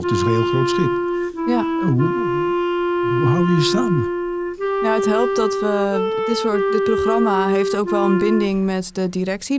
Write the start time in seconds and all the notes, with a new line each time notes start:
0.00 F4
1.33 E4
1.95 F4
4.57 G4
5.89 A4
6.50 G4
7.83 F4